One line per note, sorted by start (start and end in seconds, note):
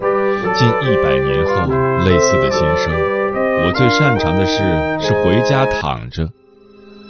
0.00 0.39 G3
0.00 0.43 G4
0.00 0.41 B4
0.00 1.70 D5
0.41 0.83 F#3
0.41 0.63 A4
0.41 0.83 A4
0.63 0.84 B4
0.83 1.62 G3
0.83 1.45 G4
0.83 1.26 C5
1.26 1.65 B4
1.47 1.68 F4
1.62 2.04 C3
1.62 2.07 G4
1.69 2.08 E4
1.69 2.09 C5
2.07 2.27 A3
2.07 2.50 C4
2.07 2.91 C5
2.07 2.50 E5
2.30 2.51 G3
2.50 2.91 F#3
2.50 2.89 A4
2.50 3.33 D5
2.89 3.33 G3
2.89 3.73 G4
2.89 3.33 B4
3.33 3.75 C4
3.33 3.74 C5
3.33 3.73 D#5
3.73 4.14 D4
3.73 4.16 F4
3.73 4.99 A#4
3.73 4.15 F5
4.14 4.55 D#4
4.14 5.81 D#4
4.14 4.99 G5
4.56 4.98 D#3
4.99 5.81 G#3
4.99 5.81 C5
4.99 5.81 G#5